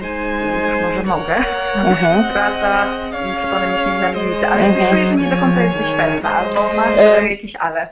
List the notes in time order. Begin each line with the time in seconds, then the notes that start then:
0.00 G#3 D#4 C5 G#5
1.04 A#3 A#4 C#5 F#5
2.07 C4 G#4 D#5
3.11 C#4 C#5 F5
4.12 G#3 C5 D#5
4.67 F#3
5.16 F3 C#5 G#5
5.72 D#3
6.23 G#3 C5 D#5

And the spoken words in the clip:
już może mogę, mhm. praca mięśni na miednicy, ale mhm. coś czuję, że nie do końca jesteś pewna, albo masz e, jakieś ale.